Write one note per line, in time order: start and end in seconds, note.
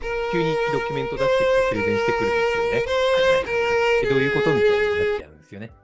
0.02 1.16 A#4
1.16 1.73 C5
1.73 2.86 A#4
2.86 3.44 C5
3.45 4.03 A#4
4.03 5.19 G#4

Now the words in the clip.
急にドキュメント出してきてプレゼンしてくるんですよね。はいはいはいはい。えどういうことみたいになっちゃうんですよね。